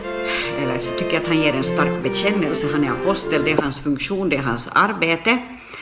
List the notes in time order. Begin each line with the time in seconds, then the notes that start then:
0.00 A3 F4 C5 F5
0.40 A#3 A#4 D5
0.80 A3 C5 D#5
1.22 A#3 A#4 D5
1.60 F3 A4 C5
2.01 G3 G4 A#4
2.22 E4
2.29 D4
2.41 A3 C4 A4
2.62 A#3 D4 F4
2.82 G3 C4 G4
3.03 C4 E4
3.16 D3 A3 A#3
3.23 F4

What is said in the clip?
eller så tycker jag att han ger en stark bekännelse, han är apostel, det är hans funktion, det är hans arbete.